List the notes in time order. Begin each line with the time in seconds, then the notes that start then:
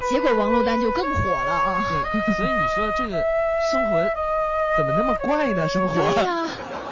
0.00 B4
1.02 C#5
2.04 D#5
3.11 E5
4.14 D#5
5.19 C#5